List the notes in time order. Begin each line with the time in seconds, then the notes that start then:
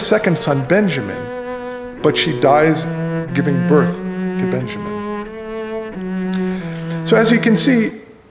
0.00 A#3
0.64 B3
1.99 B2
2.62 E3
3.29 F3
3.94 F#3
4.61 G#3
5.26 A3
5.95 F#3
6.59 E3